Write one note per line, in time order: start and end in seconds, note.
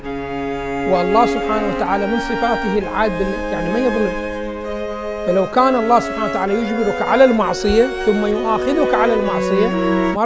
0.00 0.92 C#3
0.00 2.79 C#4
0.00 1.86 G#4
0.00 1.85 F5
0.97 1.42 C#4
1.42 1.86 C4
1.85 2.78 A#3
1.85 2.79 A#4
1.85 2.77 G5
2.79 5.55 G#3
2.79 4.64 D#4
2.79 5.55 C5
2.79 4.64 G#5
4.64 7.38 G#4
4.64 5.56 D#5
5.55 6.47 C#4
5.55 8.78 C#5
5.55 6.47 E5
6.47 7.39 B3
6.47 7.39 F5
7.38 8.32 A#3
7.38 9.69 F#4
7.38 8.32 F#5
8.34 9.24 B3
8.34 9.23 D#5
8.78 9.70 B4
9.23 10.16 F#3
9.23 10.16 C#5
9.70 10.16 E4
9.70 10.16 A#4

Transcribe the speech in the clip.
والله سبحانه وتعالى من صفاته العدل يعني ما يظلم. فلو كان الله سبحانه وتعالى يجبرك على المعصية ثم يؤاخذك على المعصية ما